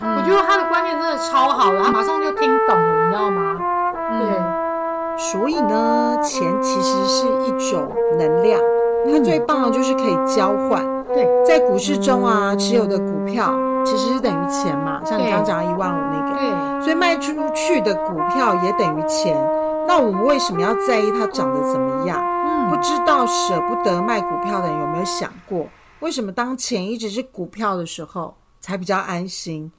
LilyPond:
\new Staff \with { instrumentName = "trombone" } { \time 4/4 \tempo 4 = 76 e'2 g'4 a'4 | g'8 f'8 e'2 d'4 | c'2 ais2 | c'2 b4 g4~ |
g4 c'4 cis'4 dis'4 | cis'2 dis'4 f'4 | dis'4. f'8 g'4 c'4 | f'1 | }